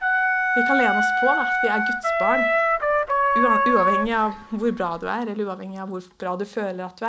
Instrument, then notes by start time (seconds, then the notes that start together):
trumpet
0.00 F#5
2.02 E5
2.80 D5
3.08 C#5